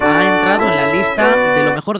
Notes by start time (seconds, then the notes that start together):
0.00 D4 F#4 A4 D5
0.57 C#4 E4 E5
1.18 B3 F#4 B4 D5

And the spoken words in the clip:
ha entrado en la lista de lo mejor